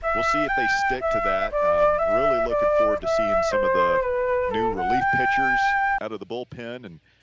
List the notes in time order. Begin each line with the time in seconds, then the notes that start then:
0.02 E5
0.47 G5
1.00 E5
1.51 D5
1.98 E5
2.49 D5
3.02 E5
3.51 C5
4.01 B4
4.50 A4
4.76 F#5
5.00 G5